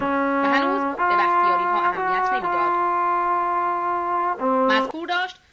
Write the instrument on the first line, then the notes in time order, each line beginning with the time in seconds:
trombone
0.00 C#4
0.97 F4
1.95 F#4
2.42 F4
4.39 C4